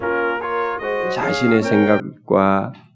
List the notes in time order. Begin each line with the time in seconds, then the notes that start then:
0.00 A#3 C#4 F4 A#4
0.40 F4 A#4 C#5
0.78 G#3 F#4 C5 D#5
1.01 F#3
1.18 C#4 G#4 C#5 F5
1.61 C4 A#4 G5
1.82 A#3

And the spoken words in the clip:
자신의 생각과